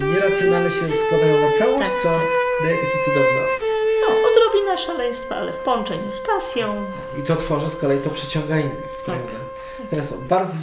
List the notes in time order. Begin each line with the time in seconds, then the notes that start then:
0.00 G4
0.88 A4
1.80 B4
2.69 C5
3.59 A4
4.46 C5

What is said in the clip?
nieracjonalne się składają na całość, Tak, co tak. daje taki cudowny owoc. No, odrobina szaleństwa, ale w połączeniu z pasją. I to tworzy z kolei, to przyciąga innych, Tak. prawda? Teraz bardzo